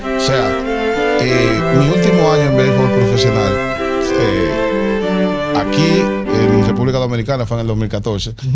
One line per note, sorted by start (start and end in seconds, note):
0.00 0.31 C4
0.00 0.95 C4
0.00 0.65 G4
0.00 0.64 E5
0.33 0.64 A#3
0.64 0.94 A3
0.64 1.26 A4
0.64 1.26 F5
0.94 1.25 B3
0.94 1.26 D4
1.25 1.55 C4
1.25 1.57 E4
1.25 1.54 G4
1.25 1.89 E5
1.54 1.87 E3
1.54 1.87 G4
1.54 2.48 C5
1.87 2.19 F3
1.87 2.50 A4
1.87 3.14 D5
2.20 2.50 D3
2.50 3.12 G3
2.50 3.75 G4
2.50 3.15 B4
3.13 3.75 C3
3.13 3.78 C5
3.13 4.07 E5
3.77 4.05 C4
3.77 5.00 E4
3.77 4.36 G4
4.05 4.36 B3
4.05 5.01 C5
4.36 4.68 A3
4.36 5.61 A4
4.70 5.01 G3
5.00 5.32 F#3
5.00 6.24 D4
5.00 5.63 D5
5.32 5.63 D3
5.63 6.25 G3
5.63 6.23 G4
5.63 6.25 B4
6.23 6.91 G2
6.23 6.86 B3
6.23 6.86 D4
6.23 6.88 G4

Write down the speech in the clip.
sea, eh, mi último año en béisbol profesional, eh, aquí en República Dominicana fue en el 2014,